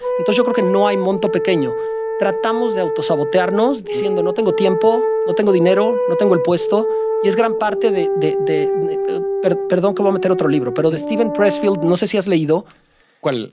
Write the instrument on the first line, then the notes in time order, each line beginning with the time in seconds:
horn
0.00 B4
1.10 A4
3.84 G#4
4.35 A4
5.45 B4
6.56 A4
7.66 G4
9.84 F#4
10.91 D4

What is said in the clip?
Entonces yo creo que no hay monto pequeño. Tratamos de autosabotearnos diciendo, no tengo tiempo, no tengo dinero, no tengo el puesto. Y es gran parte de, de- de- de- per- perdón que voy a meter otro libro, pero de Steven Pressfield, no sé si has leído, ¿Cuál?